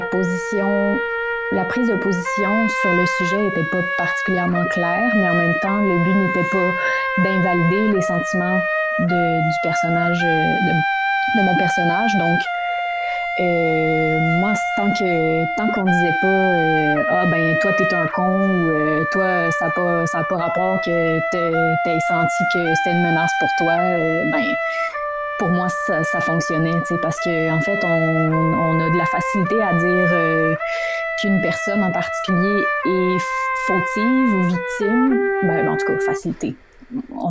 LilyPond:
\new Staff \with { instrumentName = "trumpet" } { \time 4/4 \tempo 4 = 53 ais'2 c''4 cis''4 | dis''4 c''2 dis''4 | f''4 g''2 f''4~ | f''2 g''4 dis''4 |
d''2 e''4 f''4 | g''4 e''4 d''2 | e''4 c''4 d''4 e''4~ | e''8 d''8 c''4. b'16 a'16 g'4 | }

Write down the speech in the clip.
position, la prise de position sur le sujet était pas particulièrement claire, mais en même temps, le but n'était pas d'invalider les sentiments de, du personnage, de, de mon personnage. Donc, euh, moi, tant que tant qu'on disait pas euh, ah ben toi t'es un con ou euh, toi ça n'a pas ça a pas rapport que t'aies senti que c'était une menace pour toi, ben pour moi, ça, ça fonctionnait, parce que en fait, on, on, a de la facilité à dire euh, qu'une personne en particulier est fautive ou victime. Ben, en tout cas, facilité, on